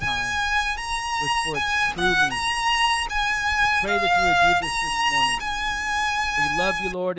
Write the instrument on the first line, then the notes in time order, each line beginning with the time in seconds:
violin
0.00 G#5
0.77 A#5
1.54 G#5
1.98 F#5
2.30 A#5
3.09 G#5
3.87 F5
4.62 A#5
5.40 G#5